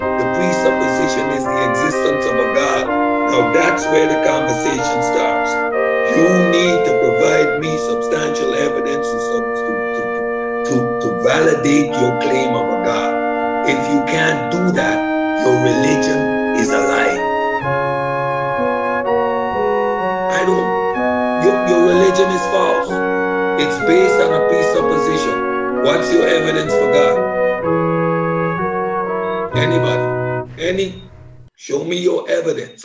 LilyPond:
<<
  \new Staff \with { instrumentName = "trumpet" } { \time 4/4 \tempo 4 = 63 c''4. d''8 dis''4 f''4 | g''4 f''4 dis''4 f''4 | d''1~ | d''8 f''2. g''8~ |
g''8 gis''4 f''8 ais''8 gis''4. | ais''2 gis''2 | fis''4 f''8 dis''8 cis''4 dis''4 | e''8 dis''8 cis''2 b'4 | }
  \new Staff \with { instrumentName = "horn" } { \time 4/4 g'2 c''4 ais'4~ | ais'2 c''2 | ais'1~ | ais'1~ |
ais'8 gis'2 cis''4.~ | cis''8 b'8 cis''8 ais'8 dis''4 cis''8 b'8 | ais'4 gis'4. fis'4. | b'2 ais'4 fis'4 | }
  \new Staff \with { instrumentName = "trombone" } { \time 4/4 dis'4. f'8 g'4 f'4 | dis'4 d'4 g'4 f'4~ | f'1~ | f'8 d'2. dis'8~ |
dis'4. cis'8 dis'8 f'4. | fis'2. f'4 | cis'4 b4 cis'2 | b4 gis'4 fis'8 e'8 dis'4 | }
  \new Staff \with { instrumentName = "tuba" } { \time 4/4 c'2. d'4 | dis'4 ais2 a4 | ais1~ | ais2.~ ais8 dis'8~ |
dis'8 c'4 cis'4 cis4 b8 | ais8 gis8 fis4 b4 cis'4 | fis4 gis4 ais4 b8 ais8 | gis8 fis8 e4 fis4 b,4 | }
>>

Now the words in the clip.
The presupposition is the existence of a God. Now that's where the conversation starts. You need to provide me substantial evidence to, to, to, to, to validate your claim of a God. If you can't do that, your religion is a lie. I don't, your, your religion is false. It's based on a presupposition. What's your evidence for God? Anybody? Any? Show me your evidence.